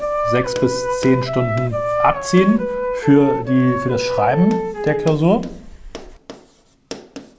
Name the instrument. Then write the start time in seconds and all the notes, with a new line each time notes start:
flute
0.00 D5
0.43 B4
1.26 E5
1.71 D5
2.14 C#5
2.57 B4
3.01 A4
3.45 C#5
3.88 B4
4.30 A4
4.73 G#4